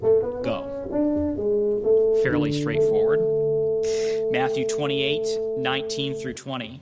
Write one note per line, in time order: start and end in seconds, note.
0.02 0.22 A3
0.22 0.43 B3
0.43 0.88 C#4
0.91 1.36 D4
1.36 1.81 G#3
1.83 2.29 A3
2.29 2.72 D3
2.72 6.36 A3